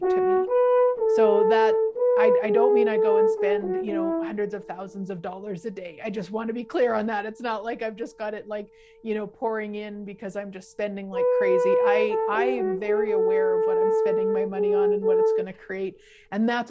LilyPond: \new Staff \with { instrumentName = "horn" } { \time 4/4 \tempo 4 = 124 fis'4 b'4 a'2 | b'4 gis'4 a'4 gis'8 fis'8 | e'4 a'2.~ | a'1~ |
a'1~ | a'2. b'4~ | b'4 a'8 g'8 fis'8 gis'8 a'4~ | a'2 gis'4 a'4 | }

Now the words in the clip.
to me. So that I, I don't mean I go and spend, you know, hundreds of thousands of dollars a day. I just want to be clear on that. It's not like I've just got it like, you know, pouring in because I'm just spending like crazy. I I am very aware of what I'm spending my money on and what it's going to create. And that's